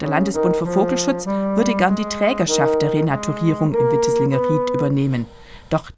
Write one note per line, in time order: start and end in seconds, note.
0.00 0.31 C#3
0.32 0.63 D#3
0.63 1.24 F3
1.24 1.86 G3
1.86 2.47 G#3
2.47 3.08 D#3
3.08 3.69 G#3
3.71 4.29 A#3
4.29 4.90 B3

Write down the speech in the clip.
der Landesbund für Vogelschutz, würde gern die Trägerschaft der Renaturierung im Wittislinger Ried übernehmen. Doch